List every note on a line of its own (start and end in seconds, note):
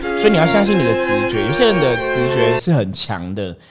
0.00 0.66 C#4
0.00 1.96 F4
0.00 0.33 G#4
0.00 0.66 F5
0.35 0.65 A#4
0.65 1.31 C4
0.65 1.30 C5
0.65 1.32 G#5
1.32 1.96 A#3
1.32 1.97 C#5
1.32 2.30 G5
1.96 2.59 A3
1.96 2.59 F#4
1.96 2.59 C5
2.30 2.59 A5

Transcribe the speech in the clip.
所以你要相信你的直觉。有些人的直觉是很强的。